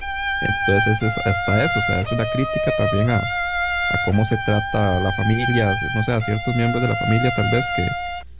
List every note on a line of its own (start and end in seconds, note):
0.00 1.00 G5
1.00 2.03 F5
2.05 3.07 D#5
3.07 4.11 F5
4.12 6.19 G5
6.20 8.23 F5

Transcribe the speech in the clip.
Entonces es hasta eso, o sea, es una crítica también a, a cómo se trata a la familia, no sé, a ciertos miembros de la familia tal vez que,